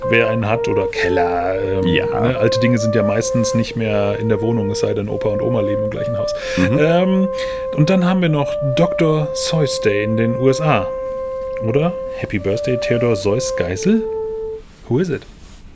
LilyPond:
\new Staff \with { instrumentName = "horn" } { \time 4/4 \tempo 4 = 131 c''4 ais'4 a'4 ais'4~ | ais'4 c''4 d''4 c''4 | ais'2. c''4~ | c''4 d''4 c''2~ |
c''2 d''2 | c''1~ | c''2. d''4~ | d''4 c''4 a'2 | }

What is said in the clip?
Wer einen hat oder Keller. Ähm, ja. Ne? Alte Dinge sind ja meistens nicht mehr in der Wohnung, es sei denn, Opa und Oma leben im gleichen Haus. Mhm. Ähm, und dann haben wir noch Dr. Seuss Day in den USA. Oder? Happy Birthday, Theodor Seuss Geisel? Who is it?